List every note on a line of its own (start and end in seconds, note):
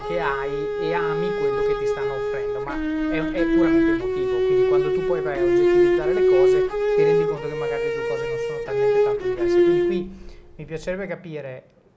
0.00 2.67 G#4
2.68 3.35 D#4
3.36 3.99 E4
3.99 5.33 F#4
5.35 6.01 F4
6.01 6.68 F#4
6.69 7.35 G#4
7.37 8.67 A#4
8.67 9.17 G#4
9.20 9.37 F#4
9.37 10.04 F4